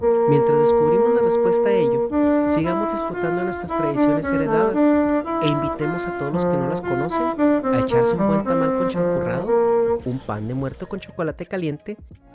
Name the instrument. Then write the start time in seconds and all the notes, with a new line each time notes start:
bassoon
0.00 A#3
2.09 D4
2.63 E4
3.12 F4
3.68 E4
3.94 D4
4.21 C#4
4.45 A3
4.72 D4
5.24 E4
5.80 F4
6.32 F3
6.82 F4
7.09 E4
7.36 D4
7.62 C4
7.89 A#3
8.17 G3
8.44 C4
8.93 F3
9.45 A#3